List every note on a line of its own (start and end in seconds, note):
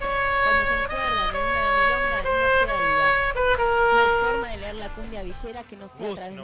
0.00 0.88 C#5
0.88 1.33 D#5
1.33 2.22 C#5
2.24 2.66 C5
2.66 3.34 C#5
3.35 3.57 B4
3.57 4.47 A#4